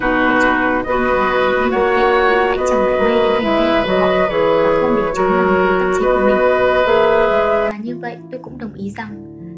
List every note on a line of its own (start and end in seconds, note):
0.00 0.84 B2
0.00 0.84 D#4
0.00 0.82 F#4
0.00 0.83 B4
0.83 1.71 B3
0.83 3.41 F#4
0.83 1.71 B4
0.83 1.69 D#5
1.70 2.57 A#3
1.70 2.56 C#5
1.70 2.55 F#5
2.56 2.98 B3
2.56 5.13 B4
2.56 3.41 D#5
2.98 3.41 A#3
3.41 3.86 G#3
3.41 3.84 E4
3.41 3.85 E5
3.84 4.28 F#3
3.84 4.27 F#4
3.84 4.29 D#5
4.29 5.15 E3
4.29 5.12 G#4
4.29 6.00 C#5
5.12 5.99 F#3
5.12 6.84 F#4
5.12 6.01 A#4
5.99 6.84 B3
5.99 7.71 B4
5.99 6.86 D#5
6.84 7.28 A#3
6.84 7.70 G#4
6.84 7.71 E5
7.30 7.71 G#3